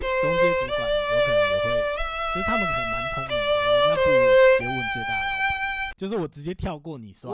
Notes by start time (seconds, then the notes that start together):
0.02 C5
0.68 D5
1.96 E5
3.29 D5
3.95 C5
4.60 G5